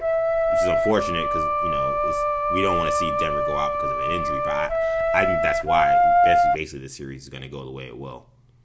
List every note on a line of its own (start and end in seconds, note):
0.00 0.94 E5
0.95 4.69 D5
4.69 5.62 E5
5.65 6.55 F5